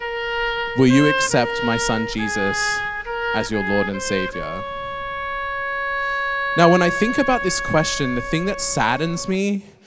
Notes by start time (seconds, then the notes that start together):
0.00 A#4
0.88 C5
1.30 A#4
2.17 G#4
3.05 A#4
3.52 G#4
3.92 C5
4.32 C#5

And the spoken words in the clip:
Will you accept my son Jesus as your Lord and Savior? Now, when I think about this question, the thing that saddens me